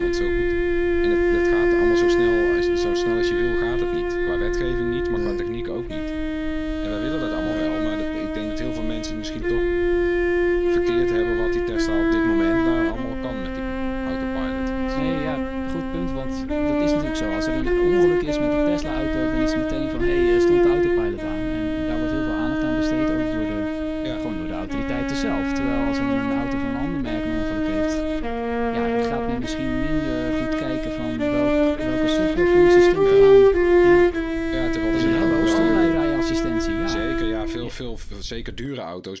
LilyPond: \new Staff \with { instrumentName = "viola" } { \time 4/4 \tempo 4 = 51 f'1~ | f'4 dis'2. | f'2 e'4 c'4~ | c'2 d'8 dis'8 f'8 d'8 |
dis'4 f'4 dis'2~ | dis'4 cis'2 dis'4 | ais4 dis'4. d'8 dis'8 f'8 | g'8 f'8 e'2. | }